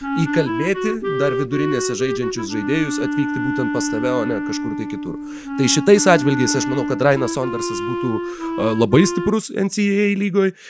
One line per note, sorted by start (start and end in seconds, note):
0.01 0.24 C#4
0.24 0.45 D4
0.45 0.69 E4
0.71 0.96 F#4
1.01 1.48 G4
1.48 1.97 F#4
1.97 2.19 G4
2.19 2.32 F#4
2.35 2.47 E4
2.47 5.42 D4
5.42 5.91 C#4
5.91 7.12 D4
7.12 7.36 E4
7.39 8.36 F4
8.36 8.85 E4
8.88 9.33 F4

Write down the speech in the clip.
įkalbėti dar vidurinėse žaidžiančius žaidėjus atvykti būtent pas tave, o ne kažkur tai kitur. Tai šitais atvilgiais aš manau, kad Rainas Sondersas būtų labai stiprus NCAA lygoj,